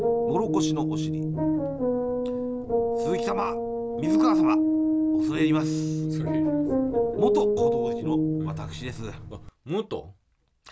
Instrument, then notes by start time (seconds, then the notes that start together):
tuba
0.00 A#3
0.44 D#3
1.37 D#4
1.57 C#4
1.78 B3
2.69 A#3
4.02 D#4
5.34 D#3
6.25 D#4
6.45 D4
6.69 C4
6.93 A#3
7.16 G#3
7.57 A#3
8.01 D#3